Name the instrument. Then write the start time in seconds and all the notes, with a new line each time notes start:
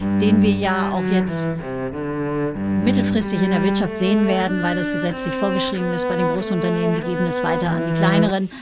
cello
0.00 G2
0.64 G3
0.95 F#3
1.28 E3
1.61 C3
1.92 D3
2.54 G2
3.20 G3
3.84 A3
4.46 D4
5.11 C4
5.76 B3
6.39 A3
7.02 B3
7.66 E3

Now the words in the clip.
den wir ja auch jetzt mittelfristig in der Wirtschaft sehen werden, weil das gesetzlich vorgeschrieben ist bei den Großunternehmen, die geben das weiter an die kleineren.